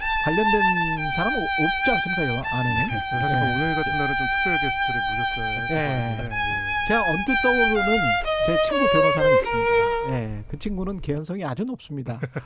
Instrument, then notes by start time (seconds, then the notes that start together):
violin
0.00 A5
0.96 G5
2.43 A5
2.88 G5
6.30 G#5
7.27 G5
7.75 F5
8.24 D#5
8.70 C#5
9.18 C5
9.44 A#4